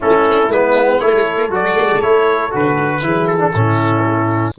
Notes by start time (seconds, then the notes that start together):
0.00 A3 C#4 E4 A4
0.49 G#3 B3 B4
1.00 A3 E4 A4 C#5
1.50 F#3 F#4 D5
1.78 G#3
2.01 A3 E4 C#5
2.50 D3 F#4 B4
3.02 E3 E4 G#4
3.26 A4
3.38 D4
3.53 A2 C#4 E4